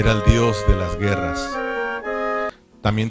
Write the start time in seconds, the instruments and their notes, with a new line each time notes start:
0.00 bassoon G#3, clarinet G#4 D#5, flute C5
1.00 bassoon C#4, flute C#5, clarinet F5
1.50 bassoon C4, clarinet A#4 G5
1.74 bassoon A#3
2.01 bassoon C4, clarinet G#4 G#5, flute D#5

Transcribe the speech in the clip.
era el dios de las guerras. También